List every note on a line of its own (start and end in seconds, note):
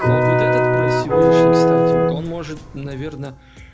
0.00 1.10 B2
0.00 1.07 D#4
0.00 1.06 F#4
0.00 1.06 B4
1.09 2.18 E3
1.09 2.15 B3
1.09 2.16 E4
1.09 2.15 G#4